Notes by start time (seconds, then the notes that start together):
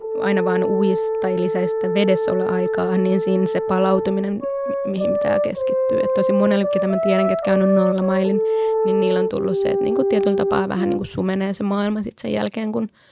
0.00 A4
4.39 C#5
4.97 D5
5.53 C5
6.62 D5
6.89 E5
7.42 D5
7.98 C#5
8.23 A4
9.34 G4
10.75 F4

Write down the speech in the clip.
aina vaan uis tai lisäisi sitä vedessä olla aikaa, niin siinä se palautuminen, mihin pitää keskittyä. Et tosi monelle, ketä mä tiedän, ketkä on nollamailin, niin niillä on tullut se, että niin kuin tietyllä tapaa vähän niin kuin sumenee se maailma sitten sen jälkeen, kun